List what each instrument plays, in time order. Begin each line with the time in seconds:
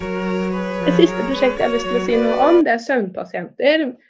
0.00 cello F#3, viola F#4, violin A#4 C#5
0.50 viola G#4, violin B4
0.79 cello F3
1.06 cello F#3, violin A#4
1.30 cello G#3, violin B4
1.56 cello A#3, viola F#4, violin C#5
1.83 cello F#3
2.10 cello B3, violin B4 D5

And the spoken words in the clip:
Et siste prosjekt jeg har lyst til å si noe om, det er søvnpasienter.